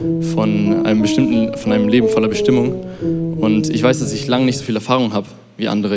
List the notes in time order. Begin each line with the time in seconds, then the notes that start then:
0.00 E3
0.64 E4
0.99 D#4
1.30 C#4
1.67 B3
1.98 A3
2.32 G#3
2.64 F#3
3.01 E3
3.34 D#3
3.98 C#3